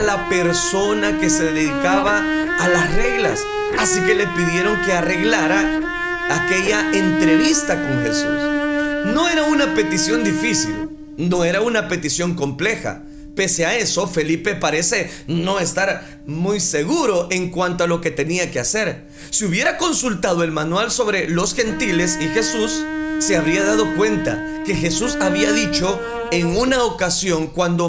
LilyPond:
\new Staff \with { instrumentName = "cello" } { \time 4/4 \tempo 4 = 72 f'4 dis'4 cis'8 dis'8 f'8 g'8 | gis'8 fis'8 f'4 dis'4 f'4 | dis'4 d'2 dis'4~ | dis'4 d'2.~ |
d'1~ | d'1~ | d'2 dis'2~ | dis'2 d'4 ais4 | }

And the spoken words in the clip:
la persona que se dedicaba a las reglas, así que le pidieron que arreglara aquella entrevista con Jesús. No era una petición difícil, no era una petición compleja. Pese a eso, Felipe parece no estar muy seguro en cuanto a lo que tenía que hacer. Si hubiera consultado el manual sobre los gentiles y Jesús, se habría dado cuenta que Jesús había dicho en una ocasión cuando